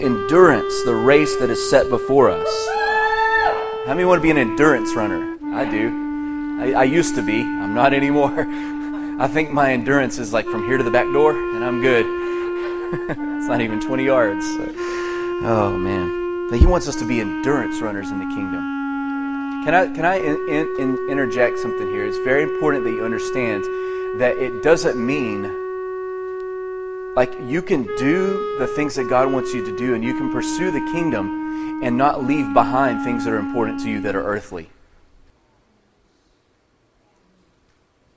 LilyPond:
\new Staff \with { instrumentName = "clarinet" } { \time 4/4 \tempo 4 = 56 g'2 a'2 | e'4 d'2.~ | d'4.~ d'16 f'2~ f'16~ | f'16 d'8 dis'4 f'2 dis'16~ |
dis'8. cis'2 fis'4~ fis'16~ | fis'1~ | fis'2 gis'4 fis'4 | dis'2 cis'2 | }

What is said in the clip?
endurance the race that is set before us. How many want to be an endurance runner? I do. I, I used to be. I'm not anymore. I think my endurance is like from here to the back door, and I'm good. it's not even 20 yards. So. Oh, man. But he wants us to be endurance runners in the kingdom. Can I, can I in, in, in interject something here? It's very important that you understand that it doesn't mean like you can do the things that God wants you to do and you can pursue the kingdom and not leave behind things that are important to you that are earthly.